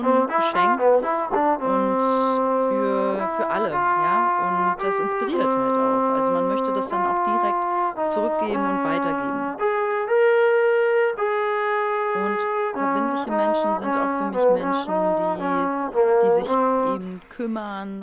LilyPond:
\new Staff \with { instrumentName = "trombone" } { \time 4/4 \tempo 4 = 113 c'8 e'8 f'8 b8 e'8 d'8 c'4~ | c'2 e'4 f'4~ | f'4 g'4 c'2~ | c'4 f'2 dis'4 |
cis'2 gis'4 ais'4~ | ais'4 gis'2. | cis'4 dis'4 cis'4 b8 cis'8 | dis'4 cis'4 ais4 c'4 | }